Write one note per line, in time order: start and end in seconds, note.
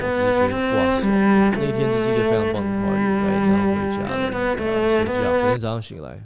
0.00 0.50 B3
0.50 1.01 C4
1.01 1.52 G3
1.55 2.54 A3
2.54 4.07 G3
4.07 4.32 C4
4.32 4.57 B3
4.58 5.06 A3
5.06 5.57 B3